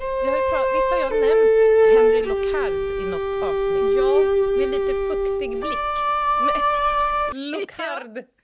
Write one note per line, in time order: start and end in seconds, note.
0.00 1.11 C5
1.11 2.24 A4
2.24 5.61 G4
5.61 7.31 D5